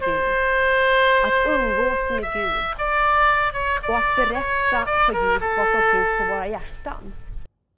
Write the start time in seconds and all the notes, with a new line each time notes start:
0.00 C5
2.22 E5
2.78 D5
3.53 C#5
3.82 D5
4.33 C#5
4.85 D5
5.12 A#4
5.40 A4